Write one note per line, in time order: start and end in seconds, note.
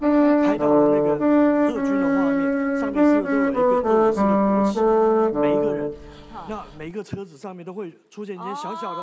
0.00 0.57 D4
0.57 1.16 D3
1.18 1.73 D4
1.73 2.92 C#4
2.94 3.22 D4
3.22 3.52 C#4
3.53 3.82 B3
3.82 4.12 A3
4.15 4.74 G3
4.74 5.31 A3
5.31 5.90 D3